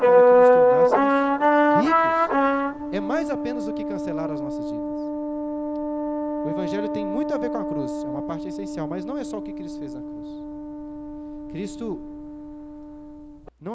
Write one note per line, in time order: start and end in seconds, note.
0.00 0.90 B3
0.95 1.40 C#4
1.40 1.84 D4
1.85 2.30 E4
2.31 2.73 C#4
2.73 13.47 D4